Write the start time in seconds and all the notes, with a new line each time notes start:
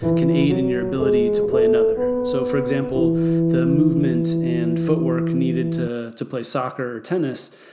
0.02 E3
0.49 F#3
0.98 G#3
1.51 A3
1.96 B3
2.95 E3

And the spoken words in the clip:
can aid in your ability to play another. So, for example, the movement and footwork needed to to play soccer or tennis